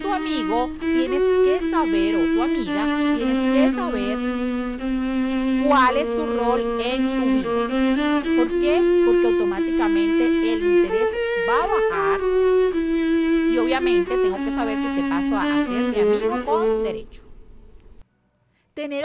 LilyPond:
\new Staff \with { instrumentName = "viola" } { \time 4/4 \tempo 4 = 113 dis'4. e'8 fis'4 e'4~ | e'4 d'4 c'4 b4~ | b4 c'2 ais4~ | ais4 c'4 ais8 c'8 d'8 e'8 |
f'2 e'2 | f'8 a'8 ais'4 a'8 g'8 fis'4 | e'2 f'8 fis'8 cis'4~ | cis'4 d'8 b8 gis8 a16 b16 a4 | }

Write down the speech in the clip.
tu amigo, tienes que saber, o tu amiga, tienes que saber cuál es su rol en tu vida. ¿Por qué? Porque automáticamente el interés va a bajar y obviamente tengo que saber si te paso a hacer mi amigo con derecho. Tener